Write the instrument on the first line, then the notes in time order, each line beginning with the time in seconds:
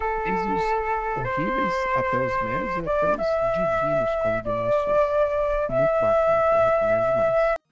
flute
0.00 A4
1.23 C5
2.85 D5
3.17 E5
4.44 D5
5.68 E5